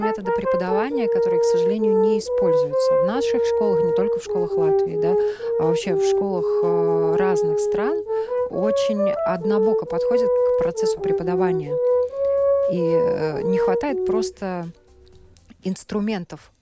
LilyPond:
\new Staff \with { instrumentName = "horn" } { \time 4/4 \tempo 4 = 134 a'8 ais'8 c''8 a'8 ais'2 | a'4 b'4 c''4 ais'4~ | ais'4. gis'8 g'4 gis'4 | ais'4 g'4 gis'2~ |
gis'2 a'8 b'8 cis''4 | d''8 e''8 a'4 b'2 | a'8 g'8 fis'4 b'4 cis''4~ | cis''8 b'4 ais'16 gis'16 ais'4 fis'4 | }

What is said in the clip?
методы преподавания, которые, к сожалению, не используются. В наших школах, не только в школах Латвии, да, а вообще в школах разных стран очень однобоко подходят к процессу преподавания. И э, не хватает просто инструментов